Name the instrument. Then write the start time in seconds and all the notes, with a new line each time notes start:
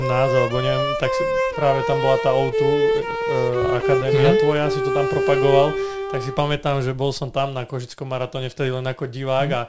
violin
0.00 C5
0.50 D5
1.02 C5
1.52 A#4
2.51 A4
3.01 A#4
3.54 F#4
3.81 G4
4.05 A4
4.62 G4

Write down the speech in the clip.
alebo neviem, tak práve tam bola tá O2 uh, akadémia mm-hmm. tvoja, si to tam propagoval, tak si pamätám, že bol som tam na Košickom maratóne vtedy len ako divák mm-hmm.